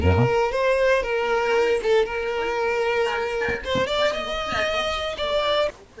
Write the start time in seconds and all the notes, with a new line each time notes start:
0.00 A#4
0.51 C5
1.03 A#4
1.82 A4
2.05 A#4
3.64 C5
3.86 D5
4.12 D#5
5.17 D5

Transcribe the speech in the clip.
verras. Non, mais c'est très drôle qu'on parle de ça. Moi, j'aime beaucoup la danse. J'ai toujours euh, beaucoup